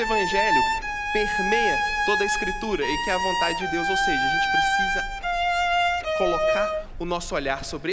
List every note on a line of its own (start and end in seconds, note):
0.00 0.80 A5
0.81 2.81 G#5
2.81 3.60 A#5
3.60 5.20 G5
5.23 6.03 F5
6.04 6.84 D#5